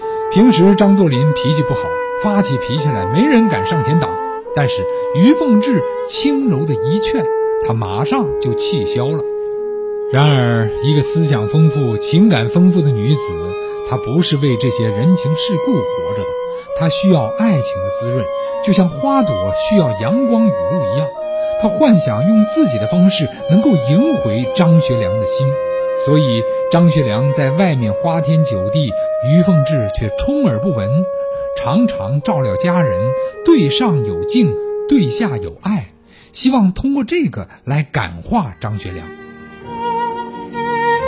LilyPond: \new Staff \with { instrumentName = "horn" } { \time 4/4 \tempo 4 = 54 a'4 b'4. a'4. | b'4. a'16 gis'16 a'4 gis'4~ | gis'1~ | gis'4 b'2 cis''4~ |
cis''4 dis''4 cis''4 dis''4~ | dis''4 cis''4 c''2~ | c''4 cis''4 dis''4 cis''4~ | cis''4 c''4 gis'2 | }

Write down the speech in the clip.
平时张作霖脾气不好，发起脾气来没人敢上前挡，但是于凤至轻柔的一劝，他马上就气消了。然而，一个思想丰富、情感丰富的女子，她不是为这些人情世故活着的，她需要爱情的滋润，就像花朵需要阳光雨露一样。他幻想用自己的方式能够赢回张学良的心，所以张学良在外面花天酒地，于凤至却充耳不闻，常常照料家人，对上有敬，对下有爱，希望通过这个来感化张学良。